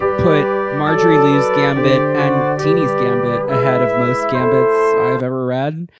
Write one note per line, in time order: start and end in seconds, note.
0.00 0.87 G3
0.00 0.85 G4
0.00 0.85 B4
0.00 3.46 D5
0.85 1.74 F#3
0.85 1.72 A4
0.85 1.29 A4
1.29 1.73 B4
1.74 2.61 D3
1.74 2.17 G4
1.74 2.61 C5
2.17 2.57 F#4
2.57 3.48 G3
2.57 3.44 G4
2.57 4.35 B4
3.48 4.35 G#3
3.48 5.20 E4
3.48 4.34 E5
4.34 5.20 A3
4.34 5.20 A4
4.34 5.20 C5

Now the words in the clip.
put Marjorie Liu's Gambit and Tini's Gambit ahead of most Gambits I've ever read.